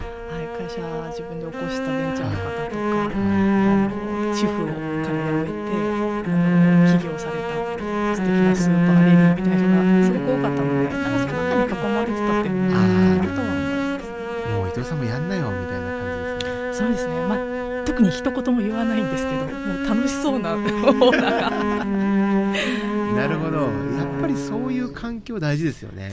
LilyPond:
\new Staff \with { instrumentName = "cello" } { \time 4/4 \tempo 4 = 77 ais2 c'4 ais8 gis8 | g4 gis4 dis4 gis4 | f4 ais4 gis8 fis8 f4 | fis4 cis4 cis'8 b8 ais8 gis8 |
fis4 cis'4 ais4 b4~ | b1 | c'4 cis'4 gis4 ais8 gis8 | g4 gis4 cis2 | }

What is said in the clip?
はい、会社自分で起こしたベンチャーの方とか、はいはいあの主婦をから辞めてあの起業された素敵なスーパーレディーみたいな人がすごく多かったので、なんかその中に囲まれてたっていうのもあるかなとは思います。もう伊藤さんもやんなよみたいな感じですかね。そうですね、まあ、特に一言も言わないんですけどもう楽しそうなオーナーがなるほど、はい。やっぱりそういう環境大事ですよね。